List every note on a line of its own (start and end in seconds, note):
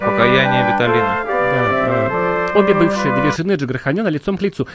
0.00 0.82 G3
0.00 0.43 G4
0.00 0.83 B4
0.00 0.41 D5
0.43 0.84 D4
0.43 0.80 G5
0.80 1.25 A3
0.80 1.25 A4
0.80 1.27 C5
0.80 1.64 F5
1.25 1.67 B3
1.25 2.09 G4
1.25 1.90 D5
1.67 2.10 C4
1.67 2.11 E5
1.90 2.95 C5
2.09 2.52 F3
2.09 2.51 A4
2.09 3.36 D5
2.52 3.36 G3
2.52 2.94 G4
2.94 3.36 F4
2.94 3.36 B4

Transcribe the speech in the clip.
Покаяние Виталины. Да, э, обе бывшие две жены Джигарханяна лицом к лицу.